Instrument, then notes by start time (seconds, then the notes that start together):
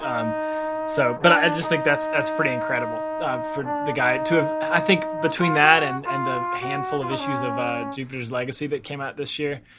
trombone
0.00 D#4
1.20 D4
1.63 D#4
3.63 D4
3.98 D#4
5.40 F4
5.61 F#4
6.05 F4
6.61 F#4
7.01 F4
7.10 D#4
7.19 C#4